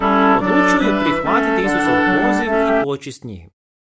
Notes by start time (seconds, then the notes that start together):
0.00 G3 C#4 E4 A4
0.39 F#3 D4 A4 D5
0.79 G3 B4 E5
1.03 E3
1.22 A3 C#4 A4
1.62 D3 D4 F#5
1.83 E3
2.06 F#3
2.21 G3
2.45 A3 C#4 E5
2.66 G4